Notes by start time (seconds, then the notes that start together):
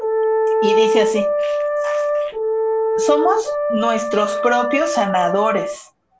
0.00 A4
1.14 D5
2.32 A4
3.45 D5